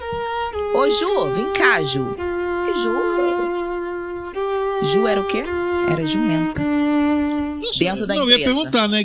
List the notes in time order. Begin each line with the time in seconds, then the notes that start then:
0.00 A#4
0.53 G#4
1.09 G4
2.17 F4
4.33 G4
5.45 F4
6.00 D#4
6.56 D4